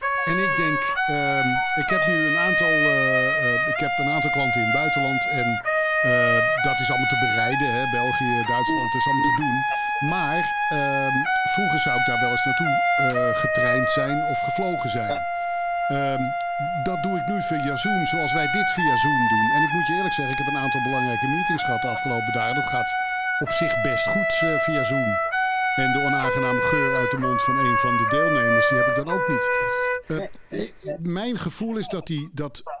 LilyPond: \new Staff \with { instrumentName = "trumpet" } { \time 4/4 \tempo 4 = 64 cis''4 fis''4 dis''2 | f''2 dis''4 fis''4 | gis''4 ais''4 gis''2 | fis''4. f''8 dis''4 f''4~ |
f''2. fis''4 | a''4 gis''2 fis''4~ | fis''4 e''2 fis''4 | b'4 cis''4 d''4 b'4 | }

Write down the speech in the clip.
En ik denk, ehm, ik heb nu een aantal, eh, eh, ik heb een aantal klanten in het buitenland en eh, dat is allemaal te bereiden. Hè? België, Duitsland, dat is allemaal te doen. Maar ehm, vroeger zou ik daar wel eens naartoe eh, getraind zijn of gevlogen zijn. Ehm, dat doe ik nu via Zoom, zoals wij dit via Zoom doen. En ik moet je eerlijk zeggen, ik heb een aantal belangrijke meetings gehad de afgelopen dagen. Dat gaat op zich best goed eh, via Zoom. En de onaangename geur uit de mond van een van de deelnemers, die heb ik dan ook niet. Eh, eh, mijn gevoel is dat, die, dat